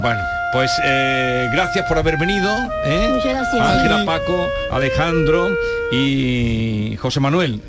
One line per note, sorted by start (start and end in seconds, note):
0.00 2.02 F5
2.04 2.67 G5
2.67 3.34 D#5
3.38 4.05 F5
4.05 4.72 C#5
4.72 5.05 C5
5.08 6.09 A#4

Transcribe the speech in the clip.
Bueno, pues eh, gracias por haber venido. ¿eh? Muchas gracias. Ángela, Paco, Alejandro y José Manuel.